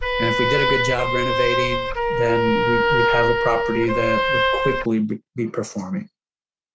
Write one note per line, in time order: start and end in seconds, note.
0.01 0.97 B4
0.97 1.94 C5
1.95 3.87 A#4
3.87 4.84 C5